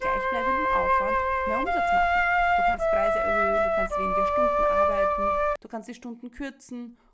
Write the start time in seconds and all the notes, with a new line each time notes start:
0.00 C5
1.65 F5
2.78 E5
3.90 D5